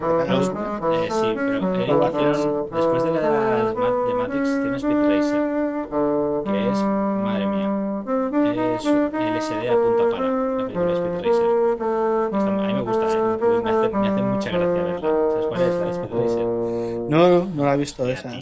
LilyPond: \new Staff \with { instrumentName = "bassoon" } { \time 4/4 \tempo 4 = 112 e8 fis8 gis8 e8 a8 cis'8 fis8 e8 | d4 e4 a4 b4 | cis'4 d'2 d4 | g2. c'8 d'8 |
dis'8 d'8 dis'4 ais4 c'4 | f4 ais4 a4 g4 | a4 ais8 a8 g4 f4 | dis4 f4 ais,2 | }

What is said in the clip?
¿Era la suya? Eh, sí, pero eh, hicieron. Después de las de Matrix, hicieron Speed Racer. Que es, madre mía. Es LSD a punta pala, la película Speed Racer. Que está, a mí me gusta, ¿eh? Me, hace, me hace mucha gracia verla. ¿Sabes cuál es? La de Speed Racer. No, no, no la he visto de Hostia, esas.